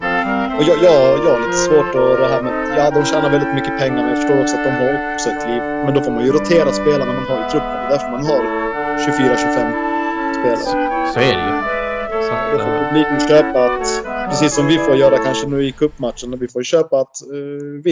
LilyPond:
<<
  \new Staff \with { instrumentName = "flute" } { \time 4/4 \tempo 4 = 124 f''4 e''4 d''4 c''4 | d''4 dis''8 f''8 g''2 | fis''1~ | fis''4 d''2 e''4~ |
e''4 cis''4 fis''2 | a''2 g''4 fis''4 | e''2 fis''2~ | fis''4 e''8 d''8 cis''8 d''8 cis''4 | }
  \new Staff \with { instrumentName = "oboe" } { \time 4/4 a'8 ais'8 c''4. ais'4 a'8 | ais'4 a'4 ais'4 a'4~ | a'1~ | a'4 b'2.~ |
b'4 a'2.~ | a'2 b'8 cis''8 d''4~ | d''4 cis''4 a'2 | d''8 cis''8 b'8 a'8 gis'4 a'4 | }
  \new Staff \with { instrumentName = "clarinet" } { \time 4/4 c'4. f'2~ f'8~ | f'4 dis'4 e'2 | d'1~ | d'2. b4~ |
b4 e'4 d'2 | e'2 d'8 e'8 fis'8 d'8 | b'4 a'2 d'8 e'8 | fis'4 b4 e'2 | }
  \new Staff \with { instrumentName = "bassoon" } { \time 4/4 f8 g8 a4 ais4 f4 | ais4 c'4 cis'2 | d'2. d4~ | d4 g2 gis4~ |
gis4 a4 d4 d'4~ | d'4 cis'4 b4 a4 | gis4 a4 d4 d'8 cis'8 | b8 a8 gis8 fis8 e4 a4 | }
>>